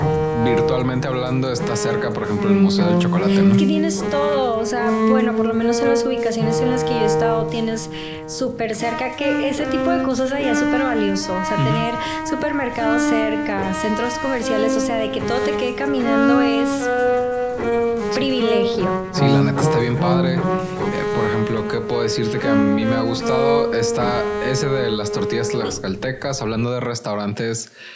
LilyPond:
\new Staff \with { instrumentName = "double bass" } { \time 4/4 \tempo 4 = 75 dis2 gis4 g8 f8 | g4 gis4 a4 ais4 | dis2. dis'8 d'8 | c'4 d'4 dis'2 |
d'4 dis'4 c'4 gis4 | cis'4 b4 ais8 gis8 ais8 fis8 | cis8 dis8 f8 fis8 gis2 | cis'8 c'8 ais4 gis2 | }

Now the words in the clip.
virtualmente hablando está cerca, por ejemplo, el Museo del Chocolate, ¿no? Que tienes todo, o sea, bueno, por lo menos en las ubicaciones en las que yo he estado tienes súper cerca, que ese tipo de cosas ahí es súper valioso, o sea, tener supermercados cerca, centros comerciales, o sea, de que todo te quede caminando es privilegio. Sí, la neta está bien padre. Eh, por ejemplo, ¿qué puedo decirte que a mí me ha gustado? Está ese de las tortillas tlaxcaltecas, hablando de restaurantes,